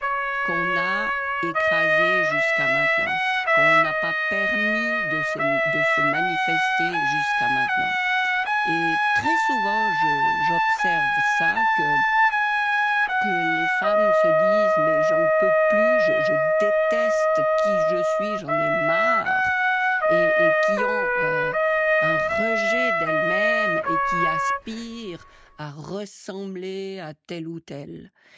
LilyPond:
\new Staff \with { instrumentName = "trumpet" } { \time 4/4 \tempo 4 = 78 cis''2 dis''4 e''4 | fis''8 e''8 dis''2 e''4 | fis''4 gis''4 fis''4 gis''4 | a''2 gis''4 a''4 |
gis''4 fis''4 dis''2~ | dis''1 | e''4 fis''4 dis''4 b'4 | dis''4 e''4 dis''4 cis''4 | }